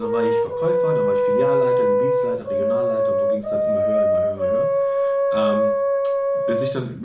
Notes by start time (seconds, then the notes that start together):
0.00 A#4
0.49 B4
2.44 C#5
3.43 D#5
4.37 C#5